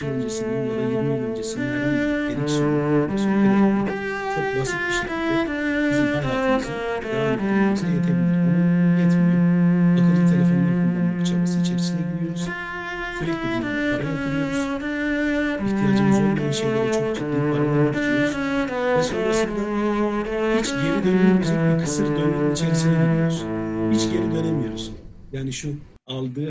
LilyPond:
\new Staff \with { instrumentName = "cello" } { \time 4/4 \tempo 4 = 77 a2 d'4 d4 | g4 g'4 f'8 e'8 d'4 | c'8 ais8 a8 g8 f2~ | f1 |
f'4 e'8 d'8 cis'4 d'4 | g4 a4 d4 d'8 cis'8 | b8 a8 gis4 a8 cis'8 fis8 e8 | d4 e4 a,2 | }